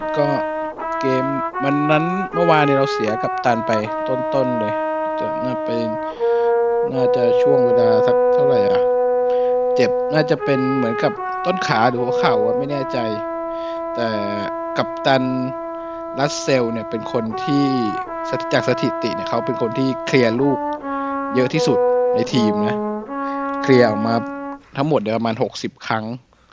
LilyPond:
\new Staff \with { instrumentName = "trombone" } { \time 4/4 \tempo 4 = 78 dis'4 e'4 fis'4 gis'4 | fis'8 e'8 dis'2. | ais4 b2.~ | b4. gis'4 fis'4 b8~ |
b8 e'2.~ e'8~ | e'2~ e'8 fis'4 e'8~ | e'2~ e'8 d'8 cis'4 | b4 gis4 cis'2 | }